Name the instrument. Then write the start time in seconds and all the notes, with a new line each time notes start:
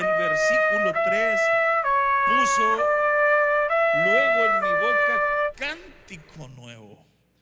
trumpet
0.00 D#5
0.94 E5
1.83 C#5
2.77 D5
3.69 E5
4.61 D5